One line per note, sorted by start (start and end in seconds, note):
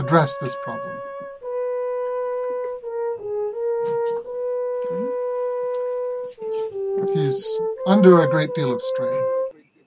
0.00 1.41 C#5
1.41 2.82 B4
2.82 3.18 A#4
3.19 3.52 G#4
3.52 4.23 A#4
4.24 6.36 B4
6.38 6.70 A4
6.70 7.41 G4
7.42 7.76 A4
7.76 8.46 C5
8.46 8.80 B4
8.80 9.50 C5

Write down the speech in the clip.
address this problem. He's under a great deal of strain.